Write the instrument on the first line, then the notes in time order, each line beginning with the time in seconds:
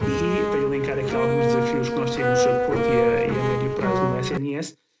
double bass
0.00 G#3
1.10 A#3
2.18 B3
2.75 A#3
3.30 G#3
3.82 F#3